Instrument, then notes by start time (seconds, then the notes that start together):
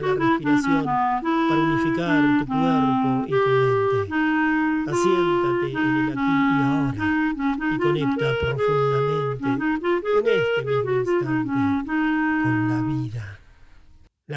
clarinet
0.01 F#4
0.17 E4
0.42 D4
0.61 C#4
0.83 B3
1.22 E4
2.04 D4
2.46 C4
3.28 G4
4.07 D#4
4.88 F4
5.71 D#4
6.12 C#4
6.96 D#4
7.35 C#4
7.57 D#4
7.78 F4
7.97 C#4
8.16 A#4
8.55 G#4
9.39 C#4
9.57 D#4
9.80 F4
10.02 G#4
10.23 A#4
10.63 G#4
10.84 F#4
11.04 F4
11.23 D#4
11.44 C#4
11.85 D#4